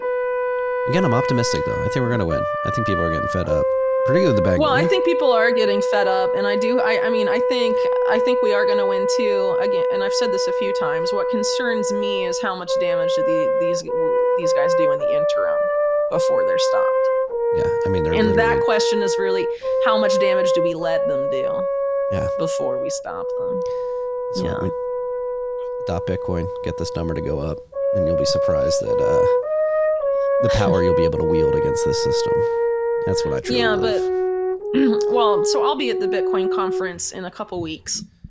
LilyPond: \new Staff \with { instrumentName = "horn" } { \time 4/4 \tempo 4 = 52 b'2 d''4 c''4 | b'1~ | b'2. c''4 | b'8 c''8 d''4 c''4 ais'4~ |
ais'4 c''4 cis''2 | b'1 | cis''4 b'8 dis''8 cis''8 b'8 ais'4~ | ais'4 fis'4 gis'4 fis'4 | }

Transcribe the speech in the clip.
Again, I'm optimistic though. I think we're gonna win. I think people are getting fed up, particularly the bank. Well, I think people are getting fed up, and I do. I, I mean, I think I think we are going to win too. Again, and I've said this a few times. What concerns me is how much damage do the, these these guys do in the interim before they're stopped. yeah, I mean they're and that question is really how much damage do we let them do yeah. before we stop them? So Yeah. we- adopt Bitcoin, get this number to go up, and you'll be surprised that uh, the power you'll be able to wield against this system. That's what I truly believe. yeah, believe. but well, so I'll be at the Bitcoin conference in a couple weeks.